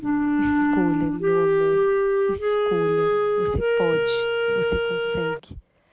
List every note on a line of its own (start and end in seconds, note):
0.00 1.19 D4
1.19 2.38 G4
2.38 3.57 G#4
3.57 5.37 A#4